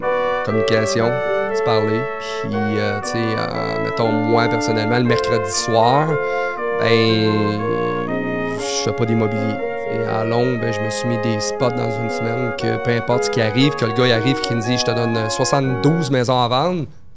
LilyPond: <<
  \new Staff \with { instrumentName = "trumpet" } { \time 4/4 \tempo 4 = 119 d''4 e''4 fis''4 e''4~ | e''4 fis''4 d''4 e''4 | f''2 c''4 d''8 dis''8 | f''4 d''4 c''4 cis''4 |
dis''4 f''2. | dis''2. f''4~ | f''4 fis''4 f''8 fis''8 cis''4 | fis''4 gis''2 fis''4 | }
  \new Staff \with { instrumentName = "horn" } { \time 4/4 b'4 cis''4 d''4 cis''4~ | cis''2 b'4 a'4~ | a'2 c''4 ais'4 | c''4 ais'4 a'4 ais'4 |
gis'2 cis''2~ | cis''4 c''2 cis''4~ | cis''2 b'4 ais'4~ | ais'4 dis''4 cis''8 b'8 ais'4 | }
  \new Staff \with { instrumentName = "trombone" } { \time 4/4 fis'4 g'4 a'2~ | a'4 fis'2 e'4 | d'2 f'2~ | f'1 |
dis'4 cis'4 gis'4 ais'4~ | ais'4 gis'2.~ | gis'4 fis'4 gis'4. fis'8~ | fis'2 f'4 cis'4 | }
  \new Staff \with { instrumentName = "tuba" } { \time 4/4 b4 a8 g8 fis8 g8 a4~ | a4 ais4 b4 cis'4 | d'2 a4 ais4 | a4 ais4 f4 ais4 |
c'4 cis'4. c'8 ais8 gis8 | fis4 gis2 cis'4 | b4 ais4 gis4 ais4 | dis'8 cis'8 b4 cis'4 fis4 | }
>>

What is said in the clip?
communication, se parler. Puis, tu sais, mettons, moi, personnellement, le mercredi soir, ben, je fais pas d'immobilier. À Londres, ben, je me suis mis des spots dans une semaine que peu importe ce qui arrive, que le gars il arrive qui me dit je te donne 72 maisons à vendre,